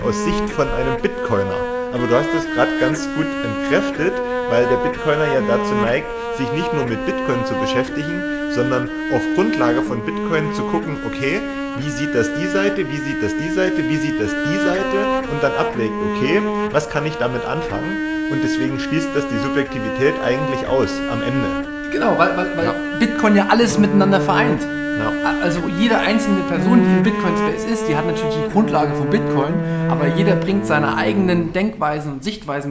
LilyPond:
\new Staff \with { instrumentName = "cello" } { \time 4/4 \tempo 4 = 61 gis8 ais8 b4 e'8 dis'8 cis'4 | b4 ais8 gis8 ais4 c'4 | d'4 dis'4 gis4 cis'4 | d'4 dis'4. d'8 c'8 ais8 |
gis4 ais4 dis'4 cis'4 | c'4 cis'4 d'2 | d4 d'4 cis'4 fis8 gis8 | a4 d4 e4 a,4 | }